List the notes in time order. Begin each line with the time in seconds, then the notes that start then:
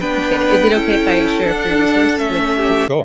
0.00 B3 D4 B4 G5
0.70 C#4 E4 A4
1.44 D4 F#5
2.16 A3 C#4 E5
2.56 G4